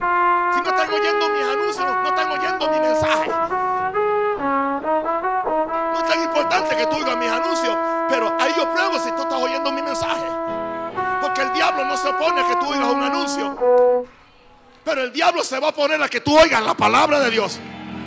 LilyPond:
\new Staff \with { instrumentName = "trombone" } { \time 4/4 \tempo 4 = 137 f'4. fis'8 gis'2 | fis'2 dis'4. e'8 | fis'4 gis'4 cis'4 dis'8 e'8 | fis'8 dis'8 e'2 dis'4 |
e'1~ | e'1~ | e'4 fis'2. | f'4 cis'2 b4 | }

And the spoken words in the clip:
Si no están oyendo mis anuncios, no están oyendo mi mensaje. No es tan importante que tú oigas mis anuncios, pero ahí yo pruebo si tú estás oyendo mi mensaje. Porque el diablo no se opone a que tú oigas un anuncio. Pero el diablo se va a poner a que tú oigas la palabra de Dios.